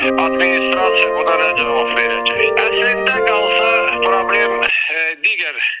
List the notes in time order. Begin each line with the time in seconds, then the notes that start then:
0.00 C4 G4 C5 D#5
0.77 A3 F4
1.56 A#3 A#4 D5
2.35 A3 G4
2.71 G3 D#5
3.12 A3 F4 C5 F5
3.89 A#3 A#4 D5